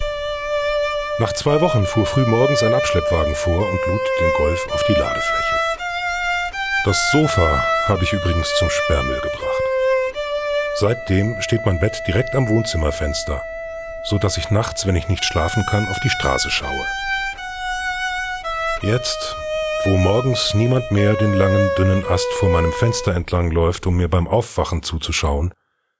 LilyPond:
\new Staff \with { instrumentName = "violin" } { \time 4/4 \tempo 4 = 83 d''2 dis''8 d''4.~ | d''4 c''4. d''8 e''4 | f''4 g''8 f''8 e''4 d''4~ | d''4 c''4 d''4 e''4~ |
e''1~ | e''4 fis''2 g''4 | fis''4. e''8 dis''2~ | dis''4 cis''4. b'4. | }